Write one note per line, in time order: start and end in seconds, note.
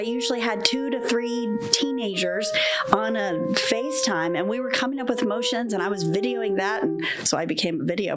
0.00 2.12 A#4
2.12 2.82 D#5
2.82 4.93 C5
4.95 5.65 B4
5.65 7.07 G4